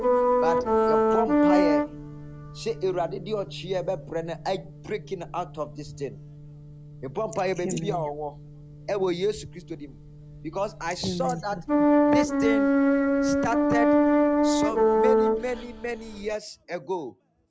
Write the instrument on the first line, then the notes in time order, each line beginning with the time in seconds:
bassoon
0.00 B3
0.64 A3
1.26 D4
1.86 D3
11.67 D4
12.26 C#4
13.50 D4
14.74 A3